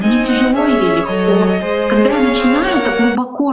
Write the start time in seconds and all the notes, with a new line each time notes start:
0.00 C4 D#4 D#5 G#5
0.27 F#5
0.53 C#4 G#4 C#5 E5
1.05 F#3 A4 D#5
1.59 G#3 G#4 C5
2.11 C#4 C#5 F5
2.36 C4
2.63 A#3 A#4 F#5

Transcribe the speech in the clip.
мне тяжело или легко. Когда я начинаю это глубоко